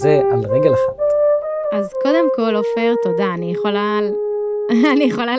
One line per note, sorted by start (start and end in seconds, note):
0.00 0.46 G4
0.47 0.95 C5
0.97 1.42 D5
1.42 1.65 D#5
1.65 1.88 D5
1.92 2.38 C5
2.38 3.34 A#4
3.34 5.24 G#4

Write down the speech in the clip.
זה על רגל אחת. אז קודם כל, עופר, תודה. אני יכולה, אני יכולה